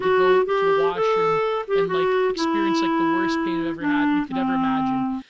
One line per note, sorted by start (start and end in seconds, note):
0.00 0.45 F#4
0.45 0.92 G4
0.94 1.65 A4
1.67 1.87 G4
1.87 2.34 F#4
2.35 3.76 E4
3.79 4.26 D4
4.28 5.22 C4